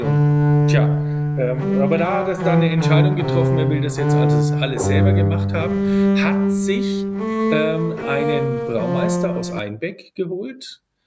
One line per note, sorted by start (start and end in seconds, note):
0.02 1.60 D3
1.60 2.00 G3
2.01 2.41 F#3
2.41 2.80 E3
2.80 3.20 D3
3.21 3.98 C3
3.98 4.78 D3
4.80 5.60 G2
5.60 7.19 G3
7.19 7.99 A3
8.00 8.78 A#3
8.78 9.58 F3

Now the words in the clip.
Und tja, ähm, aber da hat es dann eine Entscheidung getroffen, er will das jetzt alles, alles selber gemacht haben, hat sich ähm, einen Braumeister aus Einbeck geholt,